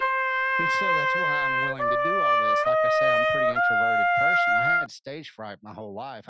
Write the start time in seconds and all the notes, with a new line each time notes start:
0.00 C5
1.78 D5
2.64 D#5
3.55 F5